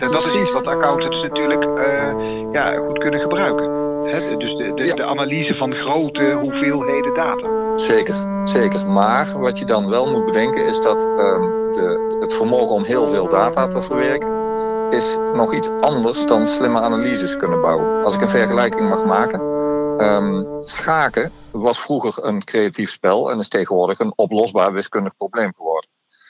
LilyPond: \new Staff \with { instrumentName = "bassoon" } { \time 4/4 \tempo 4 = 93 b4 e4 d4 a,4 | d1~ | d4. d'8 cis'8 b4 a8~ | a8 g2. a8~ |
a1 | d8 e8 fis8 d8 a2~ | a4 d'4 cis'4 b8 a8 | g4 a4 d2 | }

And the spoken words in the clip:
En dat is iets wat accountants natuurlijk uh, ja, goed kunnen gebruiken. He, dus de, de, de, analyse van grote hoeveelheden data. Zeker, zeker. Maar wat je dan wel moet bedenken is dat um, de, het vermogen om heel veel data te verwerken is nog iets anders dan slimme analyses kunnen bouwen. Als ik een vergelijking mag maken. Um, schaken was vroeger een creatief spel en is tegenwoordig een oplosbaar wiskundig probleem geworden.